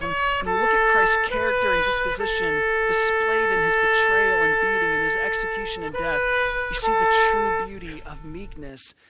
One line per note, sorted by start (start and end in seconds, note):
0.00 0.44 C#5
0.45 1.30 A4
1.30 2.18 B4
2.18 5.91 A4
5.93 6.81 B4
6.82 7.69 A4